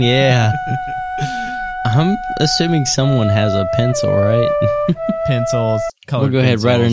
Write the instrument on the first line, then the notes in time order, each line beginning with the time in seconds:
flute
0.00 F#5
2.98 E5
3.92 D5
4.94 E5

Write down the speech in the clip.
Yeah. I'm assuming someone has a pencil, right? Pencils, colored We'll go ahead and write our pencils.